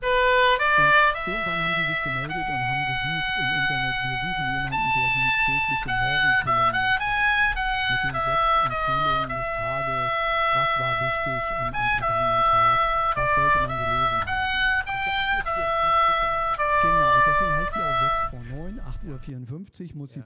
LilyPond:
\new Staff \with { instrumentName = "oboe" } { \time 4/4 \tempo 4 = 105 b'4 d''4 e''2 | fis''1~ | fis''16 a''2 fis''4 e''8 fis''16~ | fis''16 gis''4 fis''4 e''4 dis''8.~ |
dis''16 e''2.~ e''8.~ | e''8 gis''8 e''2 d''4 | e''4 fis''4 g''4 e''4~ | e''4 d''2 e''4 | }